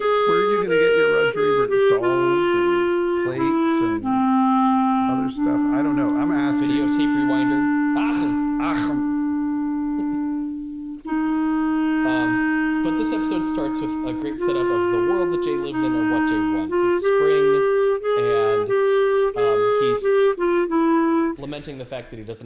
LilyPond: \new Staff \with { instrumentName = "clarinet" } { \time 4/4 \tempo 4 = 90 gis'4 ais'4 gis'8 g'8 f'4~ | f'4 e'4 c'2 | d'1~ | d'1~ |
d'8 dis'2.~ dis'8~ | dis'4. f'2 dis'8~ | dis'4 f'8 g'4. gis'4 | g'4 gis'4 g'8 f'8 e'4 | }